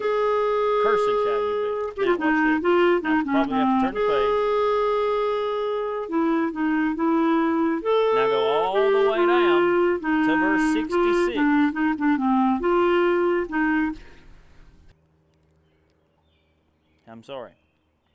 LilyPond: \new Staff \with { instrumentName = "clarinet" } { \time 4/4 \tempo 4 = 138 gis'1~ | gis'8 g'16 f'16 dis'4 f'4 dis'8 cis'8 | c'4 gis'2.~ | gis'2 e'4 dis'4 |
e'2 a'2 | g'4 f'2 dis'4~ | dis'4 f'4 d'4 dis'8 d'8 | c'4 f'2 dis'4 | }